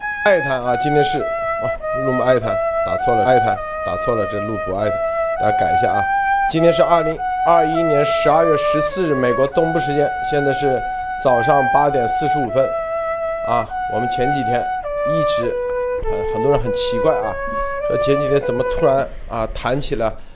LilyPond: \new Staff \with { instrumentName = "flute" } { \time 4/4 \tempo 4 = 101 gis''4 fis''4 e''4 dis''4 | e''4 fis''4 dis''2 | e''4 fis''4 g''4 e''4 | fis''4 e''4 d''4 cis''4 |
fis''2. g''4 | fis''4 e''2 fis''4~ | fis''4 d''4 b'4 a'4 | b'4 cis''4 d''4 b'4 | }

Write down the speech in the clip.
爱谈啊！今天是哦，路莫爱谈打错了，爱谈打错了，这路不爱谈，大家改一下啊！今天是二零二一年十二月十四日，美国东部时间，现在是早上八点四十五分啊！我们前几天一直很很多人很奇怪啊，说前几天怎么突然啊谈起了